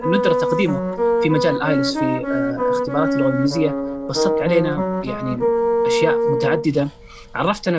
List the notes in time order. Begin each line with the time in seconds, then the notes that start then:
0.00 B3
0.66 F#3
0.96 A#3
1.28 B3
1.60 C#4
1.94 D#4
2.21 C#4
2.56 B3
2.86 C#4
3.49 C#3
4.13 D#3
4.44 F3
4.75 F#3
5.05 G#3
5.39 A#3